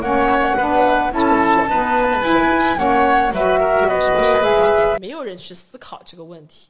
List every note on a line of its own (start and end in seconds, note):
0.00 0.55 A#3
0.00 0.57 C#4
0.00 0.56 C#5
0.00 1.11 F#5
0.56 1.12 B3
0.56 1.10 D4
0.56 1.11 B4
1.10 1.66 C#4
1.10 1.65 E4
1.10 1.69 A4
1.10 2.23 A5
1.66 2.22 B3
1.66 2.21 D#4
1.66 2.78 B4
2.22 2.75 E4
2.22 2.77 E4
2.22 2.77 G#5
2.75 3.31 A#3
2.75 3.30 C#4
2.75 3.33 C#5
2.75 3.32 F#5
3.31 3.86 F#3
3.31 4.40 F#4
3.31 3.59 B4
3.31 3.88 E5
3.59 3.87 A#4
3.87 4.14 B3
3.87 4.98 B4
3.87 4.43 D#5
4.17 4.44 A#3
4.40 4.98 G#3
4.40 4.95 G#4
4.40 4.98 E5